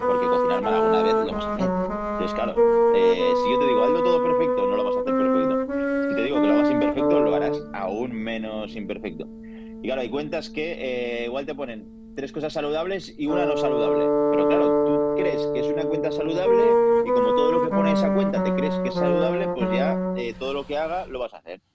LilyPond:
\new Staff \with { instrumentName = "bassoon" } { \time 4/4 \tempo 4 = 95 b4 a4 gis8 fis8 gis4 | ais4 b2. | c'4 cis'4 d'4 d4 | a1~ |
a1~ | a4 d2.~ | d2 ais4 b4 | g4 fis4 f4 fis4 | }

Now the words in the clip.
Porque cocinar mal alguna vez lo vas a hacer. Entonces, claro, eh, si yo te digo, hazlo todo perfecto, no lo vas a hacer perfecto. Si te digo que lo hagas imperfecto, lo harás aún menos imperfecto. Y claro, hay cuentas que eh, igual te ponen tres cosas saludables y una no saludable. Pero claro, tú crees que es una cuenta saludable y como todo lo que pone esa cuenta te crees que es saludable, pues ya eh, todo lo que haga lo vas a hacer.